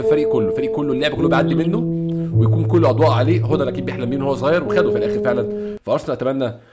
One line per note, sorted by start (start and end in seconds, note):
0.00 1.15 A3
1.16 2.31 E3
2.32 3.48 A2
3.49 4.63 F#3
4.63 5.77 G#3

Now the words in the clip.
الفريق كله الفريق كله اللعب كله بيعدي منه ويكون كل أضواء عليه. هو ده اللي أكيد بيحلم بيه وهو صغير وخده في الآخر فعلا. فأرسنال أتمنى